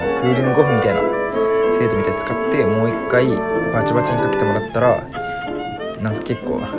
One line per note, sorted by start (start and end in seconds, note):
0.00 0.43 A#3
0.00 0.45 C#4
0.00 0.43 C#5
0.00 0.22 F#5
0.24 0.42 E5
0.42 0.65 B3
0.42 0.88 F#4
0.42 1.30 B4
0.42 0.86 D5
0.66 0.88 A3
0.88 1.32 G#3
0.88 3.29 E4
0.88 1.10 E5
1.11 1.33 D5
1.33 3.07 A3
1.33 3.73 A4
1.33 3.28 C#5
3.07 3.28 G3
3.28 3.50 F#3
3.28 3.75 A3
3.28 3.94 D5
3.51 3.73 E3
3.73 4.16 D3
3.73 4.62 D4
3.73 3.94 G4
3.94 4.16 F#4
3.94 4.16 C5
4.16 4.60 G3
4.16 4.60 G4
4.16 4.61 B4